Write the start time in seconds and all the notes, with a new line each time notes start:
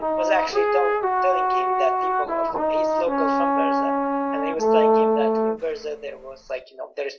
0.00 D#4
0.52 G#4
1.02 F#4
2.27 E4
2.57 D#4
3.07 C#4
4.57 A3